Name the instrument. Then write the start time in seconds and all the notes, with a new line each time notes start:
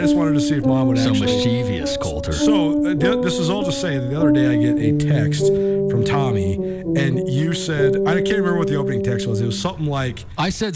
tuba
0.00 D4
0.62 C4
1.22 B3
1.80 C#4
2.38 D4
3.00 B3
3.57 C#4
4.19 D4
4.78 D3
5.38 G3
6.56 F#3
6.84 E3
7.12 F#3
7.77 G3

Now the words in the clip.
just wanted to see if mom would so actually. mischievous, Colter. So uh, th- this is all to say that the other day I get a text from Tommy, and you said I can't remember what the opening text was. It was something like I said,